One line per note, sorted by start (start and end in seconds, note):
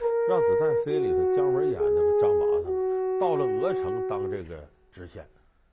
0.00 0.88 A#4
0.88 1.76 F#4
1.76 2.64 G#4
2.64 4.40 F#4